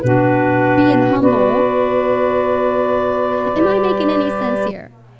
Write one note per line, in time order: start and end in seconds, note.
0.00 1.19 B2
0.00 1.19 D4
0.00 1.20 F#4
0.00 1.18 B4
1.19 3.54 B3
1.19 3.54 F#4
1.19 4.71 B4
1.19 4.71 D5
3.55 4.71 G3
3.55 4.71 G4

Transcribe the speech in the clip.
being humble. Am I making any sense here?